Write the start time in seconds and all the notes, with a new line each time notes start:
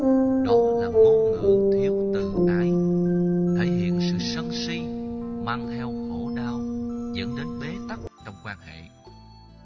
0.00 C4
0.46 A#3
0.91 A3
1.41 G3
2.35 F3
4.17 A#3